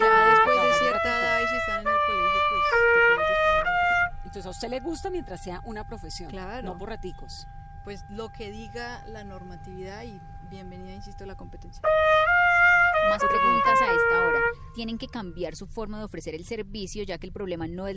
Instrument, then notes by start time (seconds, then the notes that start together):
trumpet
0.00 A4
0.46 D5
0.90 E5
1.84 D5
2.71 A#4
3.17 D#5
3.64 F5
4.09 G5
11.83 D#5
12.26 F5
12.93 D#5
13.19 C#5
13.64 C5
13.87 A#4